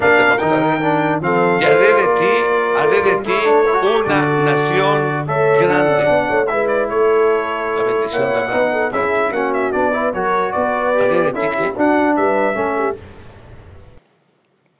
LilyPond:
<<
  \new Staff \with { instrumentName = "trumpet" } { \time 4/4 \tempo 4 = 148 f''4 g''2 f''4~ | f''4 d''2. | cis''2 d''2~ | d''4 e''4 fis''2 |
e''8 d''8 cis''2. | fis''2 e''4 fis''8 e''8 | d''4 cis''4 d''2 | e''4 fis''4 e''2 | }
  \new Staff \with { instrumentName = "horn" } { \time 4/4 ais'2. a'4 | c''4 ais'2. | a'1~ | a'4 cis''4 d''4. cis''8 |
b'4 a'2. | cis''4 b'8 a'8 gis'4 fis'4~ | fis'8 b'8 ais'4 b'2 | a'8 g'8 fis'4 b'4 a'8 g'8 | }
  \new Staff \with { instrumentName = "trombone" } { \time 4/4 d'4 dis'4 d'4 c'4 | f'1 | e'8 d'8 e'16 fis'16 g'8 fis'2~ | fis'4 a'2 d'4 |
e'1~ | e'4 dis'4 e'4 cis'4 | d'8 e'8 fis'2 g'4 | e'4 d'2 cis'4 | }
  \new Staff \with { instrumentName = "tuba" } { \time 4/4 ais4 dis2 f4 | a4 ais2 a8 g8 | a2 d2~ | d4 a4 d'8 cis'8 b8 a8 |
gis4 a2. | ais4 b4 cis'4 ais4 | b4 fis4 b2 | cis'4 d'4 g4 a4 | }
>>